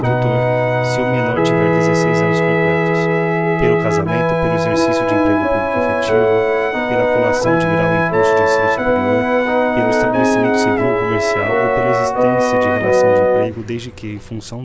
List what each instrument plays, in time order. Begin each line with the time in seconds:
0.00 tuba B2, trombone D#4, horn B4, trumpet F#5
1.34 tuba E3, trombone G#4, trumpet E5
3.40 horn G#4
4.04 trombone E4, horn B4, trumpet G#5
4.73 tuba E4
5.07 tuba D#4
5.41 tuba C#4, horn C#5
5.73 tuba B3
6.07 tuba A3, trumpet F#5
6.72 tuba B3, trombone D#4, horn B4
7.43 tuba E3, trombone E4, trumpet G#5
8.10 tuba A3, horn C#5, trumpet A5
8.77 tuba B3, horn B4, trumpet F#5
9.46 trombone D#4
9.78 horn A4
10.11 tuba C4, horn G#4, trumpet G#5
10.44 trumpet F#5
10.77 tuba C#4, trombone E4, trumpet E5
11.46 tuba A#3, trombone F#4, horn C#5
12.14 tuba B3, horn B4, trumpet D#5
12.79 tuba F#3, trombone B3, horn F#4